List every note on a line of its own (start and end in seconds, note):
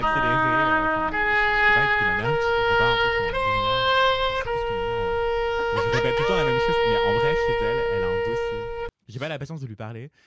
0.01 1.12 D#4
1.12 2.23 G#4
2.23 3.32 A#4
3.32 4.43 C5
4.45 8.89 A#4